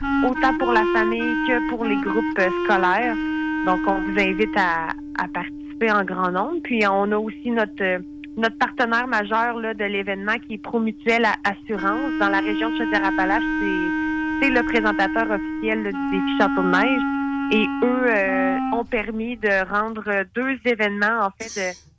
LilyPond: \new Staff \with { instrumentName = "clarinet" } { \time 4/4 \tempo 4 = 102 cis'8 dis'8 f'4 dis'4 cis'8 dis'8 | f'4 dis'2. | d'1~ | d'1~ |
d'1 | dis'1~ | dis'2. cis'4~ | cis'2. c'4 | }